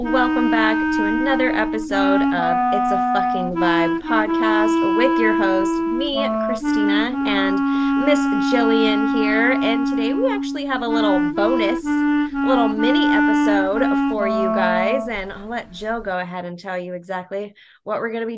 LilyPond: \new Staff \with { instrumentName = "clarinet" } { \time 4/4 \tempo 4 = 127 dis'1 | cis'4 b2~ b8 e'8~ | e'8 dis'8 e'2.~ | e'4 a4 d'4 cis'4~ |
cis'1~ | cis'2. d'4 | e'4 d'4 cis'4 d'4~ | d'4 cis'4 a2 | }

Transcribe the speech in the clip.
Welcome back to another episode of It's a Fucking Vibe podcast with your host, me, Kristina, and Miss Jillian here. And today we actually have a little bonus, little mini episode for you guys. And I'll let Jill go ahead and tell you exactly what we're going to be